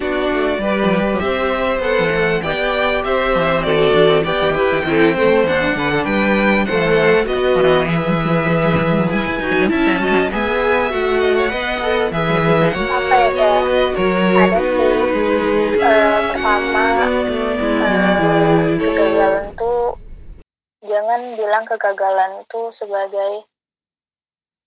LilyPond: <<
  \new Staff \with { instrumentName = "violin" } { \time 4/4 \tempo 4 = 99 d''2 e''4 fis''4 | g''4 e''4 d''4 g''4~ | g''4 fis''4 g''4 fis''4 | dis''4 e''2 gis''4 |
a''4 gis''4 fis''2 | e''4 fis''4 dis''4 cis''4 | b'2 e''4 fis''4 | d''2. cis''4 | }
  \new Staff \with { instrumentName = "violin" } { \time 4/4 fis'4 b'4 c''2 | d''4 c''4 a'4 d''8 b'8 | a'8 c''4 b'16 a'16 b'4 c''4 | b'1 |
e''8 dis''8 e''4. dis''16 cis''16 dis''4 | b'4 cis''4. b'8 ais'4 | fis'4 gis'2 fis'4~ | fis'4 e'8 fis'8 gis'4 a'4 | }
  \new Staff \with { instrumentName = "viola" } { \time 4/4 d'4 g'2 a'4 | g'2 fis'4 g'4 | e'8 a8 d'2 a'4 | fis'4 gis'2~ gis'8 fis'8 |
e'8 fis'8 gis'4 fis'4 b'8 a'8 | gis'4 fis'2. | dis'2 cis'2 | b2 e'2 | }
  \new Staff \with { instrumentName = "cello" } { \time 4/4 b8 a8 g4 c'4 b8 a8 | b4 c'4. d'16 c'16 b8 e'8 | c'4 d'8 d8 g4 a4 | b4 e2 e'8 dis'8 |
cis'4 b4 a4 b4 | e4 ais4 b4 fis4 | b4 gis4 cis'4 ais4 | b8 a8 gis8 fis8 e4 a4 | }
>>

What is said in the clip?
penutup yang buat orang-orang yang ingin ambil kedokteran atau eh, orang-orang yang masih berjuang mau masuk kedokteran? Ada pesan? Apa ya? Ada sih mm -mm. Uh, pertama uh, kegagalan tuh jangan bilang kegagalan tuh sebagai